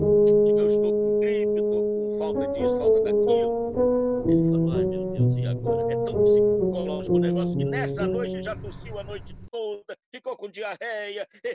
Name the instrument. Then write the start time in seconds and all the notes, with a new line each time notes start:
tuba
0.00 G#3
2.34 C#4
2.60 B3
2.82 A3
3.04 G#3
3.26 A#3
3.75 B3
4.24 E3
4.72 F#3
5.17 B2
5.65 A#3
6.14 G#3
6.59 F#3
7.08 F3
7.54 C#3
7.99 F#3